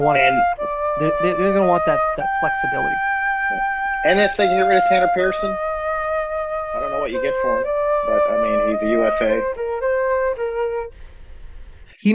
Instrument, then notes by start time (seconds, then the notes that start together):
flute
0.00 F5
0.57 D5
1.61 D#5
2.18 G5
4.37 F5
5.17 D#5
7.12 C5
7.64 D5
8.71 D#5
9.27 C5
9.56 A#4
9.81 C5
10.36 A#4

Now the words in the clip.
want and they're, they're going to want that that flexibility. Yeah. And if they get rid of Tanner Pearson, I don't know what you get for him, but I mean he's a UFA. He